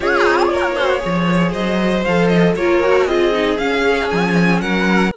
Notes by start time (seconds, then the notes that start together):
0.00 C#4 F4 G#4 C#5
0.25 C4
0.51 A#3 A#4
0.74 F#4 C5
0.99 G#4 C#5
1.05 F3
1.51 F#3 C5 D#5
2.04 F3 A4 F5
2.28 D#5
2.55 A#3 F4 A#4 C#5
2.83 F#4
3.06 C4 F4 G#4 D#5
3.32 D#4
3.57 C#4 F5
4.10 F3 G#5
4.60 F#3 A#4 F#5